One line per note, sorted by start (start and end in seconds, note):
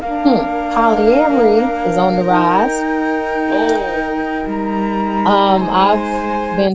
0.00 2.21 A#3
0.00 2.25 D4
0.00 5.54 A#4
0.00 2.22 F5
2.21 4.43 D#4
2.21 6.67 D#4
2.27 4.49 G5
4.46 5.57 G3
4.46 5.60 A#5
5.54 6.67 G#3
5.54 6.66 C5
5.54 6.67 G#5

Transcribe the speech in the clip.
hmm, polyamory is on the rise. Oh. Um, I've been